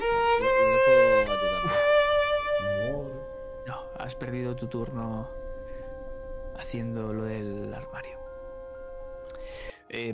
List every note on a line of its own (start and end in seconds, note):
0.00 0.41 A#4
0.41 1.25 C5
1.26 2.94 D5
2.94 9.70 C5